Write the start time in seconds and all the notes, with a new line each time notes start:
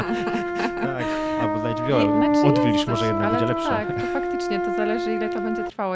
0.00 F4
0.98 D#4
1.91 D4
2.85 E4
3.81 F4